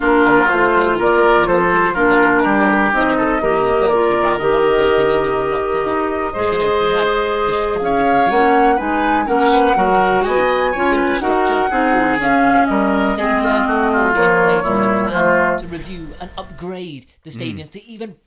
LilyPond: <<
  \new Staff \with { instrumentName = "flute" } { \time 4/4 \tempo 4 = 123 ais'4 c''4 d''4 c''4 | ais'2 dis''2 | d''4 dis''2.~ | dis''1 |
f''4 fis''4 gis''4 fis''4~ | fis''4 gis''2 fis''4~ | fis''4 f''4 dis''2~ | dis''4 cis''2 c''4 | }
  \new Staff \with { instrumentName = "oboe" } { \time 4/4 f'2 ais'4 a'4 | f'4 g'4. a'8 ais'4~ | ais'1~ | ais'4 c''2. |
cis''2 b'4 ais'8 b'8 | ais'4 dis''4 cis''8 b'8 ais'4 | gis'2 ais'4 gis'8 f'8 | fis'8 f'4. e'4 f'4 | }
  \new Staff \with { instrumentName = "clarinet" } { \time 4/4 d'4 f'2. | d'2 dis'4 g'4 | f'4 g'2.~ | g'4 gis'2.~ |
gis'4 cis'4 dis'4 cis'4 | fis'2 f'4 fis'4 | dis'4 cis'2 c'4~ | c'4 f4 g4 a4 | }
  \new Staff \with { instrumentName = "bassoon" } { \time 4/4 ais4 a4 ais4 f4 | ais4 g4 c'4 ais4~ | ais4 dis2. | dis'4 gis2. |
cis'4 ais4 gis4 ais4 | fis4 b4 cis'4 dis'4 | c'4 cis'4 g4 gis4 | a4 ais4 ais,4 f4 | }
>>